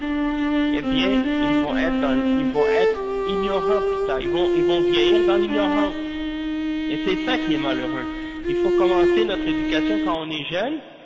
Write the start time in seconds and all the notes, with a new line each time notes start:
0.00 D4
0.82 C4
1.24 D4
1.68 C4
2.54 A4
2.94 G4
4.23 F4
5.48 D4
5.89 D#4
8.44 F4
9.29 D#4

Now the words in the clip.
eh bien, ils vont être dans, ils vont être ignorants plus tard. Ils vont, ils vont vieillir dans l'ignorance. Et c'est ça qui est malheureux. Il faut commencer notre éducation quand on est jeune,